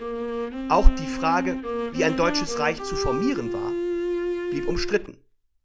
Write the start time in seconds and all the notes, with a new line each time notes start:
0.00 A#3
0.51 C4
1.63 A#3
1.94 C4
2.21 D4
2.47 A#3
2.78 G4
3.33 F4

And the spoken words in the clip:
Auch die Frage, wie ein deutsches Reich zu formieren war, blieb umstritten.